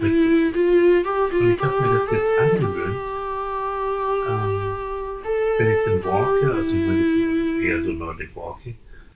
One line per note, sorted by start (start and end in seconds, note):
0.00 0.52 E4
0.54 1.04 F4
1.04 1.30 G4
1.31 1.57 F4
1.58 2.07 G4
2.07 2.59 A4
2.61 5.22 G4
5.24 6.02 A4
6.03 6.52 G4
6.52 8.08 E4